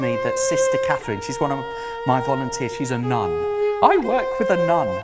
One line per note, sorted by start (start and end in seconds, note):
0.00 1.00 C5
1.02 3.01 A#4
3.01 4.01 G#4
4.03 5.02 C5